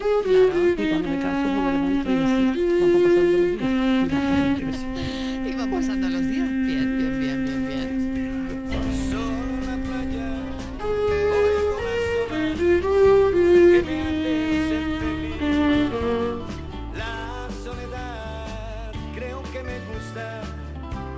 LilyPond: \new Staff \with { instrumentName = "viola" } { \time 4/4 \tempo 4 = 117 gis'8 fis'8 f'8 dis'8 cis'2 | c'4 f'2 c'4 | cis'4 c'2.~ | c'1~ |
c'1~ | c'4 gis'2 ais'4 | dis'8 f'8 g'4 f'4 dis'4~ | dis'2 d'4 ais4 | }